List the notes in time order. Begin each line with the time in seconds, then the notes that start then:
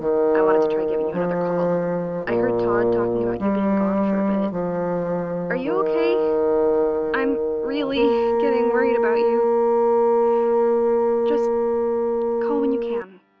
0.00 D#3
1.12 F3
2.25 A#2
3.39 G3
4.51 F3
5.63 D#3
7.94 A#3